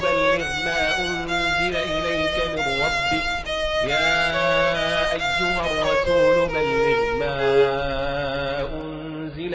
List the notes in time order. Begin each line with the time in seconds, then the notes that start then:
0.00 C#5
0.39 F#5
1.27 F5
1.71 D#5
2.56 F5
3.45 D#5
3.88 F5
4.32 C#5
4.74 D#5
5.18 F5
5.63 D#5
5.83 C#5
6.05 C5
6.48 A#4
7.38 G#4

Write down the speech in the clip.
بلغ ما أنزل إليك من ربك يا أيها الرسول بلغ ما أنزل